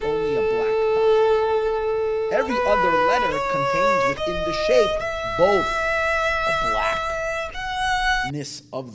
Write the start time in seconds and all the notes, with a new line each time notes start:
0.00 A4
2.48 B4
3.31 C#5
4.17 D#5
4.99 E5
7.53 F#5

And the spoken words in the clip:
only a black dot. Every other letter contains within the shape both a blackness of